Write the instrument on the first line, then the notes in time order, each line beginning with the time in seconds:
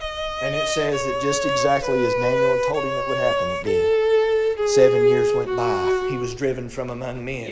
violin
0.00 D#5
0.91 C#5
1.82 B4
2.73 C#5
3.66 A4
4.56 G#4
5.45 F#4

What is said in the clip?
And it says that just exactly as Daniel had told him it would happen, it did. Seven years went by. He was driven from among men.